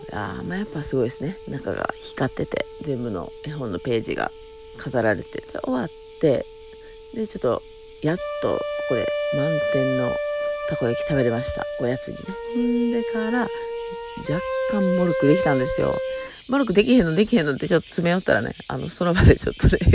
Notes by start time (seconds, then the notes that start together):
0.00 A4
8.16 D5
12.23 A#4
14.25 C5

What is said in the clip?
あまあやっぱすごいですね。中が光ってて全部の絵本のページが飾られてで終わってでちょっとやっとここで満点のたこ焼き食べれました。おやつにね。ほんでから若干モルクできたんですよモルクできへんのできへんのってちょっと詰め寄ったらねあのその場でちょっとね